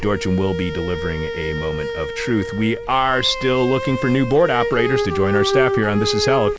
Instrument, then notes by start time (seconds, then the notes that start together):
viola
0.00 A#4
2.90 C5
4.40 A#4
4.73 G#4
5.10 G4
5.83 G#4